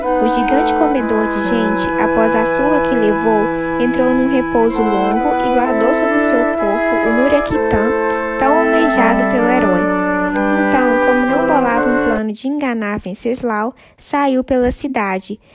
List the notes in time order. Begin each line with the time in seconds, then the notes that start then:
0.00 B3 D#4 B4 F#5
0.47 A3
0.94 G#3 E4 G#5
1.43 F#3
1.89 E3
4.69 A3 C5 F#5
5.14 B3 B4
5.63 C4 A4 E5
6.09 D4
6.57 E4 G#4
7.04 D5
7.49 A3 A4 C5
8.45 C4 E5
8.93 G3
9.35 F#3 D4 D5
10.32 G3 G4 B4
10.77 B3
11.26 E3 C4 C5
11.70 D3 D4 F#4